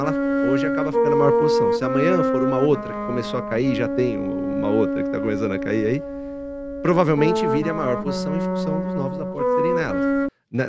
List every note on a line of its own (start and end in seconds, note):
0.00 0.90 C#4
0.92 1.79 A#3
1.79 2.69 C4
2.71 3.59 G#3
3.59 7.15 C#4
7.15 7.60 A3
7.60 8.04 G#3
8.04 9.36 F#3
9.36 9.81 B3
9.87 10.29 C#4